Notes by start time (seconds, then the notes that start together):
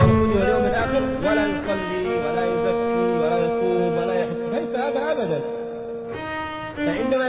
0.00 A3
0.38 B3
0.81 C4
1.22 D4
1.65 D#4
2.04 A#3
6.14 D#4
6.76 D4
6.96 C4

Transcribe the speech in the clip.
ورسله واليوم الآخر ولا يصلي ولا يزكي ولا يصوم ولا يحج ليس هذا أبدا. فعندما